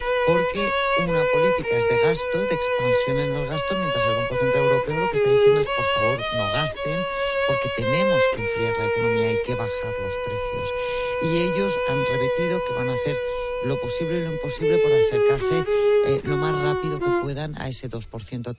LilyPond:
\new Staff \with { instrumentName = "violin" } { \time 4/4 \tempo 4 = 111 b'4 cis''4 b'4 ais'4 | b'2~ b'8 cis''4. | b'4 ais'8 gis'4 cis''4 dis''8~ | dis''8 cis''2 c''4 ais'8~ |
ais'4. b'2~ b'8~ | b'1~ | b'2. a'4 | gis'8 fis'8 gis'4 fis'4. f'8 | }